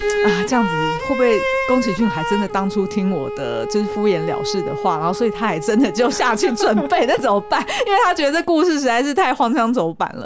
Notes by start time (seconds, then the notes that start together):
0.00 G#4
0.51 A#4
0.99 C5
1.99 A#4
2.48 G#4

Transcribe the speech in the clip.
啊，这样子会不会宫崎骏还真的当初听我的，就是敷衍了事的话，然后所以他还真的就下去准备，那怎么办？因为他觉得这故事实在是太荒腔走板了。